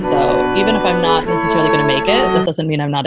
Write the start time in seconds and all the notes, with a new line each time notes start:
0.00 B2 D4 F#4 B4
0.81 B3
1.01 G#4
1.23 A3 E4 A4 C#5
2.03 G#3 F#4 D#5
2.25 F#3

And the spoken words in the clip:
So even if I'm not necessarily going to make it, that doesn't mean I'm not